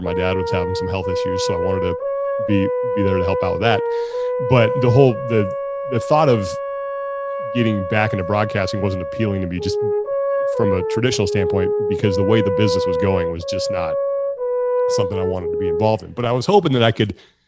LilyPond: \new Staff \with { instrumentName = "horn" } { \time 4/4 \tempo 4 = 121 ais'2 b'2 | cis''4 b'2~ b'16 ais'8.~ | ais'16 b'2 cis''4.~ cis''16~ | cis''1~ |
cis''2.~ cis''16 gis'8.~ | gis'16 cis''4 b'8 a'8 gis'4.~ gis'16~ | gis'16 b'2~ b'8. cis''4~ | cis''4 b'4. a'8 gis'4 | }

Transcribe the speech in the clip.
My dad was having some health issues, so I wanted to be be there to help out with that. But the whole the the thought of getting back into broadcasting wasn't appealing to me just from a traditional standpoint because the way the business was going was just not something I wanted to be involved in. But I was hoping that I could